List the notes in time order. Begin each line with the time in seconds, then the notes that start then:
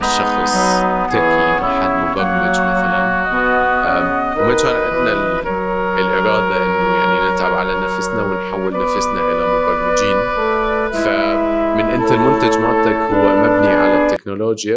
0.00 G#3 B3 D#4 B4
0.52 F#3
1.09 E3 G#4 C#5
1.59 C#3 E4
2.17 F#3 A#3 F#4
3.23 B2 D#5
3.31 B3
3.82 C#3
4.34 D#3 F#4 B4
4.89 E3
5.43 F#3 A#4 C#5
8.70 B3 B4 D5
10.35 A3
10.90 G#3 E4 E5
11.98 A3 A4 C#5
13.07 B3 D4 D5
13.64 G#4